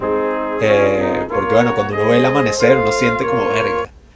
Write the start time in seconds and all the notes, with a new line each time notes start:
0.00 G#3 C4 D#4 G#4
0.64 C#4 F4
0.95 C4 D#4
1.27 A#3 F4 A#4 C#5
1.60 F#4
1.91 G#3 G#4 C5 D#5
2.58 A3 F4 F5
3.21 A#3 A#4 C#5